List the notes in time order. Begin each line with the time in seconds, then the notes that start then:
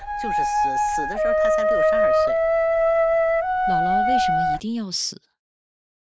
0.00 G#5
1.15 D#5
2.26 E5
3.41 F#5